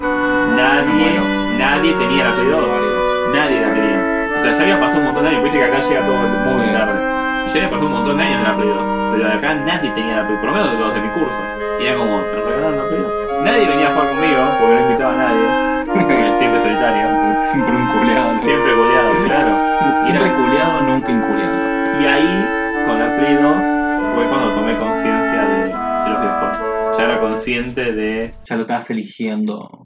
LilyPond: <<
  \new Staff \with { instrumentName = "flute" } { \time 4/4 \tempo 4 = 70 b'2 cis''4 d''4 | e''4 fis''2 g''4~ | g''4 ais''2 gis''4~ | gis''4. dis''2 f''8~ |
f''8 g''4 gis''4 f''4 g''8~ | g''8 a''4 ais''4 g''4 a''8~ | a''8 g''2 fis''4. | e''2~ e''8 d''8 cis''4 | }
  \new Staff \with { instrumentName = "oboe" } { \time 4/4 fis'4 b'4 ais'4 b'4 | a'2 b'2 | c''4 ais'8 gis'8 ais'4 c''4~ | c''2.~ c''8 cis''8~ |
cis''4. c''4 ais'4.~ | ais'8 c''4 d''4 ais'4 c''8~ | c''8 a'2.~ a'8 | b'4 a'4 e'2 | }
  \new Staff \with { instrumentName = "clarinet" } { \time 4/4 d'2 fis'2 | e'4 d'2. | dis'1~ | dis'4. gis'2~ gis'8~ |
gis'8 ais'4 dis'4 f'4 dis'8~ | dis'4. f'4 dis'4.~ | dis'8 e'2~ e'8 d'4~ | d'4 cis'4 b4 a4 | }
  \new Staff \with { instrumentName = "bassoon" } { \time 4/4 b4 g4 fis4 b4 | cis'4 d'4 b4 g4 | c'4 g2 gis4~ | gis2.~ gis8 cis'8~ |
cis'8 c'8 ais8 c'4 d'4 dis'8~ | dis'8 c'4 ais4 dis'4 c'8~ | c'8 cis'2 d'4. | gis4 a4 gis4 a4 | }
>>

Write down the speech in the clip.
Nadie, nadie tenía la Play Yo me 2. moría. Nadie la tenía. O sea, ya había pasado un montón de años. Viste que acá llega todo muy Sí. tarde. Y ya había pasado un montón de años de la Play 2. Pero de acá nadie tenía la Play Por lo menos los de mi curso. Y era como, me regalaron la Play 2. Nadie venía a jugar conmigo porque no invitaba a nadie. Porque siempre solitario. Siempre un culeado. Siempre goleado, claro. Siempre Era- culeado, nunca inculeado. Y ahí, con la Play 2, fue cuando tomé conciencia de, de los videojuegos. Ya era consciente de... Ya lo estabas eligiendo.